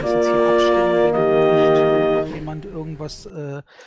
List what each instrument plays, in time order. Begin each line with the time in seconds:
0.00 horn A#3 F4, cello A#3, clarinet D5
1.12 cello D#3, horn G4, clarinet D#5